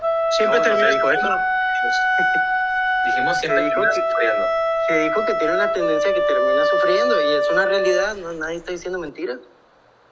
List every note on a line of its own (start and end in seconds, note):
0.00 1.11 E5
1.11 3.42 F#5
3.47 5.78 E5
5.78 8.09 D5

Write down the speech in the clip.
Siempre termina. dijo eso. Dijimos siempre dijo que, sufriendo. Se dijo que tiene una tendencia que termina sufriendo y es una realidad, no, nadie está diciendo mentiras.